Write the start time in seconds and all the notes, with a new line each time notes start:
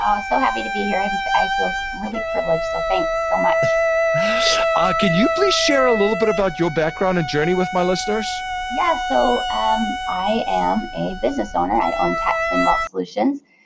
0.00 G5
2.13 E5
6.45 F#5
11.81 E5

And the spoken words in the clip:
Oh, so happy to be here. I'm, I feel really privileged. So thanks so much. Uh, can you please share a little bit about your background and journey with my listeners? Yeah, so um, I am a business owner. I own Tax Lien Wealth Solutions